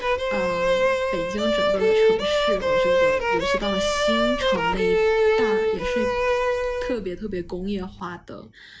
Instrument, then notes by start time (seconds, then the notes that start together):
violin
0.00 B4
0.17 C5
1.37 D5
1.79 A4
2.19 D5
2.61 C5
3.20 A#4
3.39 C#5
3.61 D5
4.40 C5
4.55 A#4
4.77 A4
5.78 B4